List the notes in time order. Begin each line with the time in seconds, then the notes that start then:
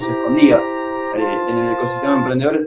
0.00 E4 G4 C5 A#5
1.14 F4 A5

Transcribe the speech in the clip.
se escondía. Eh, en el ecosistema de emprendedores